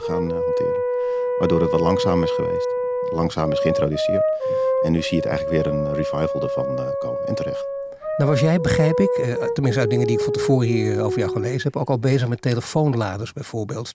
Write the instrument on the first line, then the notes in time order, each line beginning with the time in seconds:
horn
0.00 A#4
0.25 B4
3.38 C#5
3.91 D#5
4.39 C5
4.94 C#5
8.01 D#5
8.25 C#5
8.55 B4
9.32 A#4
9.58 G#4
10.61 F#4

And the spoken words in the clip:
gaan uh, hanteren. Waardoor het wat langzaam is geweest. Langzaam is geïntroduceerd. En nu zie je het eigenlijk weer een revival ervan uh, komen. En terecht. Nou was jij, begrijp ik, eh, tenminste uit dingen die ik van tevoren hier over jou gelezen heb, ook al bezig met telefoonladers bijvoorbeeld.